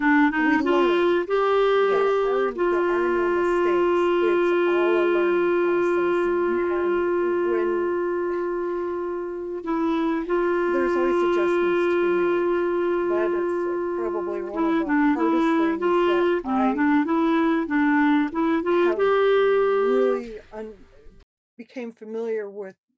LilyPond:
\new Staff \with { instrumentName = "clarinet" } { \time 4/4 \tempo 4 = 95 d'8 dis'8 f'4 g'2 | f'1~ | f'1~ | f'2.~ f'16 e'8.~ |
e'16 f'2.~ f'8.~ | f'2. e'8 d'8 | e'4 f'4 c'8 d'8 e'4 | d'4 e'8 f'8 g'2 | }